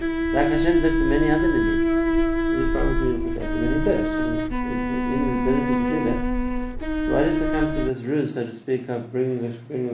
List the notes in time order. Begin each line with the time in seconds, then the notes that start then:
0.00 E4
3.41 D#4
4.49 B3
6.81 D#4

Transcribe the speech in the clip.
Like Hashem did for many other Nevi'im. He just promised me to protect them, and he did. Is in his ability to do that. So why does it come to this ruse, so to speak, of bringing the, bringing